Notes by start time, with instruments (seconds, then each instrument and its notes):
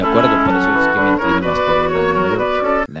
0.00 bassoon A3, clarinet C#4, oboe E4, flute A4
0.22 bassoon G#3
0.46 bassoon F#3, oboe F#4
0.72 bassoon E3
0.94 bassoon D3, clarinet D4, flute B4
1.16 bassoon C#3, clarinet E4, oboe A#4, flute C#5
1.40 bassoon B2, clarinet F#4, oboe B4, flute D5
1.65 bassoon B3
1.88 bassoon A#3, flute C#5, oboe C#5
2.14 bassoon F#3, oboe A#4
2.36 bassoon B3, oboe B4, flute D5
2.61 bassoon C#4, oboe A4